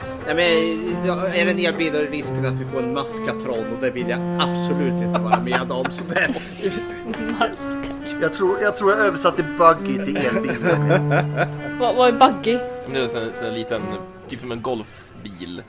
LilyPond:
\new Staff \with { instrumentName = "double bass" } { \time 4/4 \tempo 4 = 135 c'8 b8 a4 f4 g4 | c'4 c4 ais4 a4 | c'4 f2.~ | f2. f'4 |
d'4 cis'4 d'4 b4 | cis'4 d'4 g4 a4 | d2 d'4 cis'4 | b4 ais4 b4 fis4 | }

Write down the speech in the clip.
Nej, men är det en elbil är risken att vi får en maskatron och det vill jag absolut inte vara med om. Så det, Mask. Jag, tror, jag tror jag översatte buggy till elbilen. Vad, vad är buggy? Det är en sån, sån liten, typ som en golfbil.